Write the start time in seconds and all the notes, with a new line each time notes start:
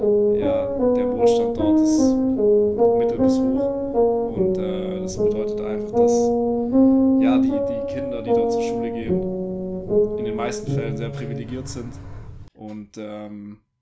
0.00 G#3
0.41 C#4
0.79 B3
1.18 A#3
1.58 D#4
1.97 C4
2.36 G#3
2.77 A#3
3.18 C4
3.55 C#4
3.94 A#3
4.36 F#3
5.17 G#3
5.93 A#3
6.71 C4
7.48 C#4
8.27 A#3
9.08 F#3
9.89 G#3
10.67 C#3